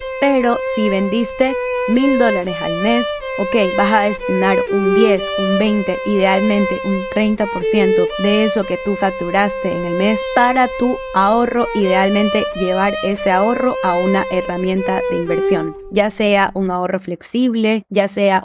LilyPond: \new Staff \with { instrumentName = "violin" } { \time 4/4 \tempo 4 = 122 c''2. b'4 | c''4 d''4. c''4.~ | c''8 b'4 g'4 d''4 c''8~ | c''2. ais'8 a'8~ |
a'8 d''4 c''2~ c''8~ | c''2.~ c''8 ais'8 | c''8 d''4 dis''4~ dis''16 d''16 c''4~ | c''2 b'4 g'4 | }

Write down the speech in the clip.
pero si vendiste mil dólares al mes, ok, vas a destinar un 10, un 20, idealmente un 30% de eso que tú facturaste en el mes para tu ahorro, idealmente llevar ese ahorro a una herramienta de inversión, ya sea un ahorro flexible, ya sea